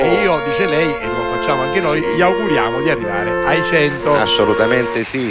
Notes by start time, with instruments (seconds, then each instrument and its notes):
0.00 bassoon A#3, clarinet A#4, oboe C#5, flute F5
0.99 bassoon A3, clarinet F4, oboe C5
1.98 bassoon A#3, oboe A#4, flute C#5
2.99 bassoon F3, oboe A4, flute C5
3.99 bassoon A#3, oboe A#4, flute C#5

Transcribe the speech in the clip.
E io, dice lei, e lo facciamo anche noi, Sì. gli auguriamo di arrivare ai 100. Assolutamente sì.